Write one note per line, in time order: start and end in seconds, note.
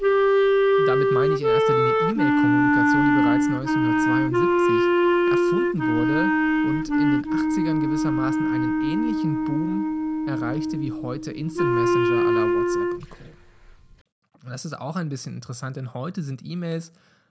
0.00 1.40 G4
1.40 2.13 A4
2.15 3.59 D4
3.62 4.30 D#4
4.30 5.75 F4
5.75 6.84 D#4
6.87 7.22 D4
7.22 11.55 D#4
11.55 13.00 F4